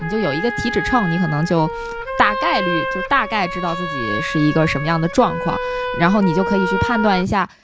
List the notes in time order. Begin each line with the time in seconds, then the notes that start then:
0.00 G#4
1.56 A#4
2.05 C5
3.08 C#5
5.18 B4
6.20 A#4